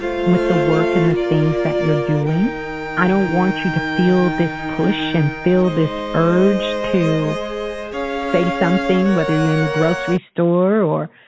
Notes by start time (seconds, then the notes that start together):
0.00 A3 F4 C5 F5
1.11 A#3 A#4 D5
2.25 D#3 D#4 G5
5.63 G#3 C5 D#5
6.81 G#4
7.92 C#4 C#5 F5
9.04 A#3 A#4 F#5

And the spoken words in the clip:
with the work and the things that you're doing. I don't want you to feel this push and feel this urge to say something, whether you're in the grocery store or